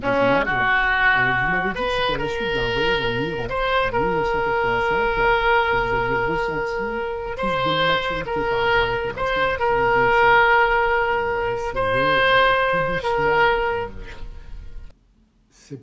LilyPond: \new Staff \with { instrumentName = "oboe" } { \time 4/4 \tempo 4 = 138 cis'4 fis'2. | b'4 ais'2. | c''4 ais'2.~ | ais'1~ |
ais'4 c''2 ais'4~ | ais'4 c''4 ais'2~ | ais'2. c''4~ | c''2 ais'2 | }